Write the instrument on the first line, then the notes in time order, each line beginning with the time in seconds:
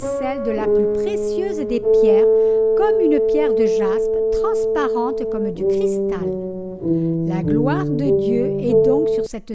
tuba
0.01 C#4
0.59 G#3
1.82 A3
5.57 G3
6.18 F#3
6.82 E3
7.44 D3
8.04 G3
8.68 A3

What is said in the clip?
celle de la plus précieuse des pierres, comme une pierre de jaspe transparente comme du cristal. La gloire de Dieu est donc sur cette